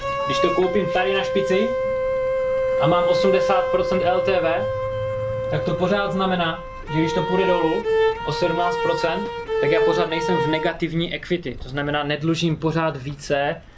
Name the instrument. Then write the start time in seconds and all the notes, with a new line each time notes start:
violin
0.00 C#5
0.63 C5
6.87 A#4
7.83 A4
8.15 A#4
9.47 A4
10.09 A#4